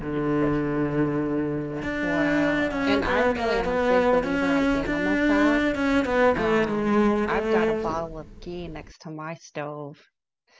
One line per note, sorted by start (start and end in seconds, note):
0.00 1.82 D3
1.82 2.71 D4
2.71 3.01 C#4
3.05 3.35 B3
3.36 3.64 A#3
3.64 4.23 B3
4.23 4.84 C#4
4.86 5.75 D4
5.75 6.05 C#4
6.05 6.35 B3
6.37 6.67 A3
6.67 7.28 G#3
7.28 7.89 A3